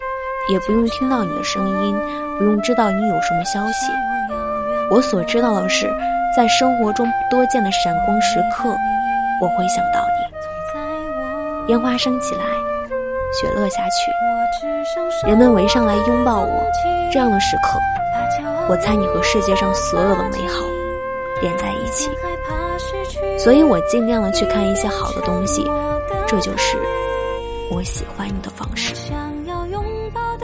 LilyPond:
\new Staff \with { instrumentName = "flute" } { \time 4/4 \tempo 4 = 70 c''4 d''2 e''8 f''8 | g''4 d''4 dis''4 f''4 | g''4 f''4 g''4 f''4 | dis''2 d''4 c''4 |
f''4 e''4 d''4 f''4 | g''4 f''8 e''8 d''4. c''8~ | c''2. d''4 | e''4 d''2 c''4 | }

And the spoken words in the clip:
也不用听到你的声音，不用知道你有什么消息。我所知道的是，在生活中多见的闪光时刻，我会想到你。烟花升起来，雪落下去，人们围上来拥抱我，这样的时刻，我猜你和世界上所有的美好连在一起。所以我尽量的去看一些好的东西。这就是我喜欢你的方式。